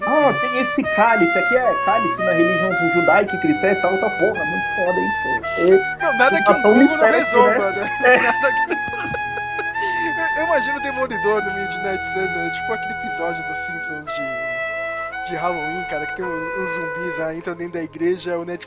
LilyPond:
\new Staff \with { instrumentName = "trumpet" } { \time 4/4 \tempo 4 = 111 d''4. dis''8 f''4 cis''4 | dis''4 f''4 fis''2 | gis''4 a''4 e''8 fis''8 g''4 | fis''4 e''4 fis''8 gis''8 a''4 |
gis''2 a''2 | gis''8 a''8 fis''2.~ | fis''2 e''2 | fis''2 b'2 | }